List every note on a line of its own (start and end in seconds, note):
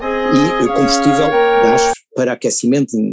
0.00 0.65 C4
0.00 1.27 G#4
0.00 0.65 D#5
0.00 0.65 G#5
0.65 1.31 C#4
0.65 1.93 C#5
0.65 1.31 F5
1.27 1.93 A#3
1.27 1.92 A#4
1.27 1.93 G5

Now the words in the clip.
e eh, combustível, gás para aquecimento,